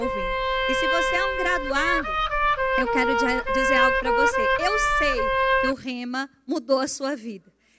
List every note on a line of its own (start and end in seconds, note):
0.00 1.73 C5
1.73 2.02 C#5
2.03 2.29 D#5
2.29 2.56 D5
2.56 2.84 C5
2.84 3.42 A#4
3.45 4.03 C5
4.04 4.32 A#4
4.32 4.59 C5
4.59 5.16 D5
5.16 5.73 C5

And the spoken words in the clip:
ouvindo. E se você é um graduado, eu quero dizer algo para você. Eu sei que o Rema mudou a sua vida.